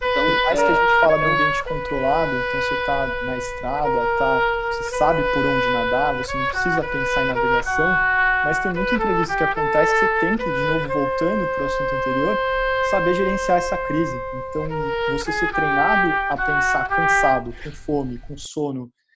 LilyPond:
\new Staff \with { instrumentName = "oboe" } { \time 4/4 \tempo 4 = 110 b'4 ais'4 cis''4 b'4~ | b'2. ais'4~ | ais'4 b'2~ b'8 cis''8 | fis'8 b'4 ais'8 fis'2 |
b'8 a'8 g'8 a'4. b'4 | c''1~ | c''2. ais'4 | gis'8 g'4. fis'4 g'4 | }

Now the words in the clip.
Então, por mais é, que a gente fala então... de um ambiente controlado, então você está na estrada, tá, você sabe por onde nadar, você não precisa pensar em navegação, mas tem muito imprevisto que acontece que você tem que, de novo, voltando para o assunto anterior, saber gerenciar essa crise. Então, você ser treinado a pensar cansado, com fome, com sono,